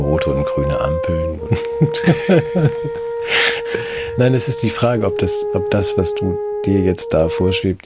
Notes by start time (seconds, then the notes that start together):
0.00 C5
1.38 A#4
4.93 G#4
6.98 A#4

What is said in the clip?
rote und grüne Ampeln. Nein, es ist die Frage, ob das, ob das, was du dir jetzt da vorschwebt,